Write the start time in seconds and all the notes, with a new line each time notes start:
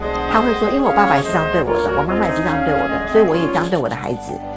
0.00 G#3 G#4 C5 D#5
0.84 C#4 C#5 F5
1.22 G#3 C5 D#5
1.64 A#3 F4 A#4 C#5
1.84 F#4
2.06 C4 F4 G#4 D#5
2.25 D#4
2.42 C#4 F5
2.63 C#4
2.87 G#3 D#5
3.08 C4
3.27 C#3 F4 C#5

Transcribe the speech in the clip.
他会说：“因为我爸爸也是这样对我的，我妈妈也是这样对我的，所以我也这样对我的孩子，